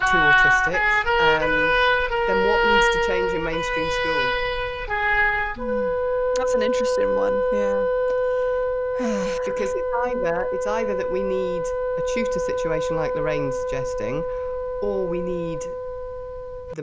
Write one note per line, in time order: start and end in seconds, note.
0.00 0.70 F#4
0.73 1.05 G#4
1.05 1.40 A#4
1.40 2.10 B4
2.10 3.49 A#4
3.51 4.88 B4
4.88 5.58 G#4
5.58 16.73 B4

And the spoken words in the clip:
too autistic, um, then what needs to change in mainstream school? Mm, that's an interesting one. Yeah. because it's either it's either that we need a tutor situation like Lorraine's suggesting, or we need the